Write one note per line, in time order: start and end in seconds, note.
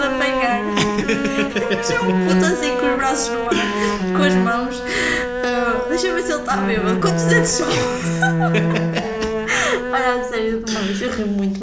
0.00 0.49 C4
0.49 0.99 G#3
1.03 1.50 C#4
1.50 2.00 A#3
2.00 2.49 F#3
2.49 2.99 B3
3.01 3.50 A#3
3.50 3.99 G#3
3.99 4.47 F#3
4.47 6.47 B3
6.50 6.75 G3
6.75 7.00 F#3
7.00 7.50 E3
7.50 8.00 B3
8.01 9.01 E3
9.01 9.48 A3
9.48 10.48 B3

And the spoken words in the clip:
de apanhar. Mas é um puto assim com os braços no ar, com as mãos. Ah, deixa eu ver se ele está bêbado. Quantos dedos são? Olha, a sério, demais. Eu rio muito